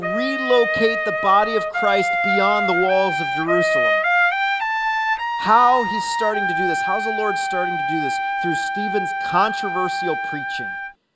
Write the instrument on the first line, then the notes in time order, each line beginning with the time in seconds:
trumpet
0.02 D#5
1.73 F5
2.88 G5
3.47 D#5
4.03 F5
4.31 G5
4.60 A5
5.18 A#5
6.33 G5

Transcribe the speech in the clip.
relocate the body of Christ beyond the walls of Jerusalem. How he's starting to do this, how's the Lord starting to do this? Through Stephen's controversial preaching.